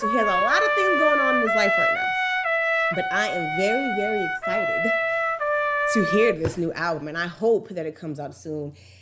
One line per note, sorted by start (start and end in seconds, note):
0.00 0.49 C#5
0.49 1.46 D5
1.46 1.95 E5
1.95 2.44 F#5
2.44 2.93 E5
2.93 4.41 F#5
4.42 5.39 E5
5.39 6.37 D5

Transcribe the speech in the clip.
So he has a lot of things going on in his life right now. But I am very, very excited to hear this new album. And I hope that it comes out soon